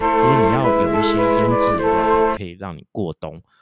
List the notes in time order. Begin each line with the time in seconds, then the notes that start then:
0.00 A3 E4 A4 C5
0.61 G#3 B4 E5
0.91 A4
1.15 B4
1.50 D5
1.78 A3 A4 C5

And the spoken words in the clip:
所以说你要有一些腌制的料品，可以让你过冬。